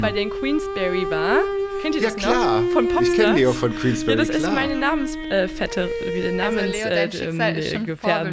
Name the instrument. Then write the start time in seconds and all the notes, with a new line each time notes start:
viola
0.00 G4
2.24 F4
3.39 D#4
5.67 A#4